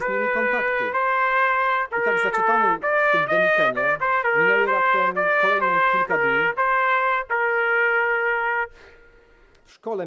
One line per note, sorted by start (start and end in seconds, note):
0.00 0.93 B4
0.93 1.87 C5
1.91 2.32 A#4
2.32 2.78 A4
2.82 3.27 D5
3.27 3.74 D#5
3.75 3.99 D5
4.00 4.23 C5
4.23 4.67 A#4
4.67 5.13 C5
5.15 5.61 D5
5.61 6.07 C5
6.09 6.56 A#4
6.56 7.27 C5
7.30 8.70 A#4